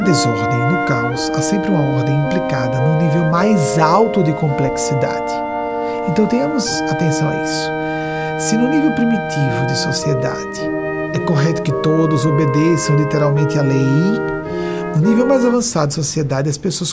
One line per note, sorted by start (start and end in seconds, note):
0.00 1.12 D4
0.00 1.12 F4
0.00 2.21 A#4
0.00 1.11 F5
1.11 4.46 D#4
1.11 1.66 D#4
1.11 3.33 G5
1.66 2.22 D4
2.21 2.78 C4
2.21 4.43 C5
2.78 3.33 A#3
3.34 4.44 G#3
3.34 6.65 F5
4.44 6.67 A#3
4.44 6.68 D4
4.44 10.54 A#4
6.65 9.46 D#3
6.65 15.02 D#4
6.65 9.98 G5
9.46 10.01 F3
10.01 10.57 G3
10.01 11.67 D#5
10.54 11.11 D#3
10.54 11.10 G4
11.11 11.67 F3
11.11 11.68 G#4
11.67 12.23 G3
11.67 12.78 A#4
11.67 12.23 C#5
12.23 13.34 G#3
12.23 13.34 C5
12.78 13.88 G#4
13.34 14.45 D#3
13.34 14.44 A#4
13.88 14.43 G4
14.44 15.00 F3
14.44 14.99 F4
14.44 15.00 G#4
14.99 15.56 G3
14.99 15.58 C#4
14.99 15.54 A#4
14.99 15.59 A#4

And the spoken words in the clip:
desordem, no caos, há sempre uma ordem implicada no nível mais alto de complexidade. Então tenhamos atenção a isso. Se no nível primitivo de sociedade é correto que todos obedeçam literalmente à lei, no nível mais avançado de sociedade as pessoas